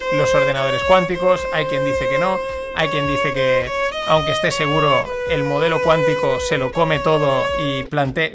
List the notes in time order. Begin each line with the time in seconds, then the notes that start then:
0.00 C5
0.54 C#5
1.13 C5
2.79 C#5
3.35 C5
3.66 C#5
3.91 D#5
4.50 C#5
5.04 B4
6.73 C#5